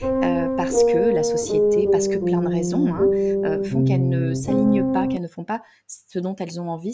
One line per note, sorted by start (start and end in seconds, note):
0.01 0.72 C4
0.72 1.46 A#3
1.48 1.85 G#3
1.85 2.21 G3
2.21 2.95 F3
2.97 3.70 G3
3.70 4.44 C3
4.46 5.17 C4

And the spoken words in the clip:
euh, parce que la société, parce que plein de raisons hein, euh, font qu'elles ne s'alignent pas, qu'elles ne font pas ce dont elles ont envie,